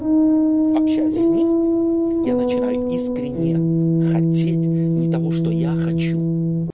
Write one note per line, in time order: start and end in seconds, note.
0.00 1.11 D#4
1.15 2.24 E4
2.24 3.34 B3
3.34 6.68 E3